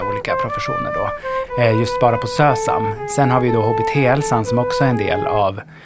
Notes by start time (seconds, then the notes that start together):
0.00 B4
0.27 C5
0.47 D5
1.22 C5
1.48 B4
2.46 A4
2.95 G#4
3.46 A4
3.93 G#4
4.18 A4
4.44 B4
4.91 G#4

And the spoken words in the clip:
olika professioner då. Eh, just bara på SÖSAM. Sen har vi då HBT-hälsan som också är en del av